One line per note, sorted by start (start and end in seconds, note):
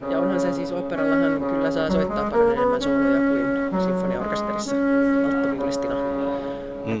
0.01 0.93 C#3
0.93 1.39 C#4
1.39 1.85 C#3
1.88 2.08 F#3
2.08 2.31 G#3
2.32 2.55 A#3
2.55 2.78 B3
2.79 3.71 C#4
3.71 4.17 F#3
4.18 4.64 G#3
4.64 5.56 C#4
5.56 6.96 C#3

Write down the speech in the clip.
Ja onhan se siis operallahan kyllä saa soittaa paljon enemmän sooloja kuin sinfoniaorkesterissa alttoviulistina. Mm.